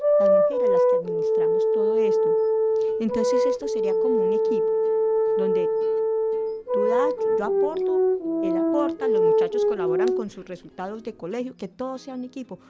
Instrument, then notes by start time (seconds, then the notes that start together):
horn
0.00 D5
0.52 B4
1.04 A4
3.08 B4
3.61 A4
6.66 B4
7.17 A4
7.44 G4
7.72 F#4
8.19 E4
8.99 A4
9.50 G#4
9.75 F#4